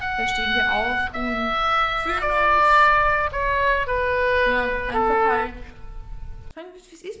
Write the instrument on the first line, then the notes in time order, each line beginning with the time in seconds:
oboe
0.00 F#5
1.13 E5
2.21 D5
3.32 C#5
3.86 B4
4.93 A4